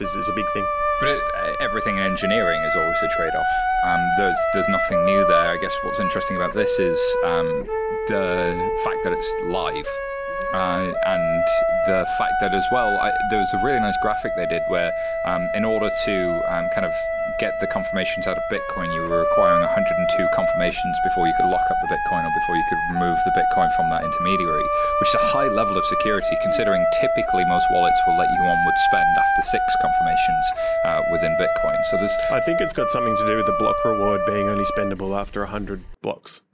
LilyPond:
\new Staff \with { instrumentName = "flute" } { \time 4/4 \tempo 4 = 55 d''2 e''4 fis''4 | e''8 d''8 cis''4 b'4 a'4~ | a'4 cis''4 e''4 fis''4~ | fis''4 e''2.~ |
e''4 cis''8 d''8 e''4 fis''4 | gis''4 fis''4 d''2 | e''4 fis''4 g''4 fis''4 | e''2 d''2 | }